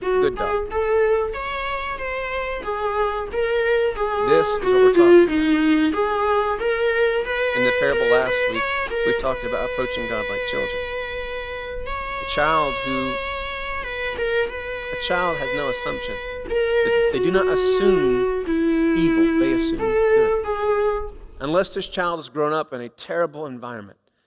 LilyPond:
\new Staff \with { instrumentName = "viola" } { \time 4/4 \tempo 4 = 91 fis'8 gis'8 a'4 cis''4 c''4 | gis'4 ais'4 gis'4 fis'8 f'8 | dis'4 gis'4 ais'4 b'4 | ais'8 b'8 cis''8 ais'8 b'2~ |
b'2 cis''2~ | cis''4 b'8 ais'8 b'2~ | b'4 ais'4 fis'2 | e'2 a'4 gis'4 | }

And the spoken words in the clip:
good dog. This is what we're talking about. In the parable last week, we talked about approaching God like children. A child who a child has no assumption. They do not assume evil, they assume good. Unless this child has grown up in a terrible environment,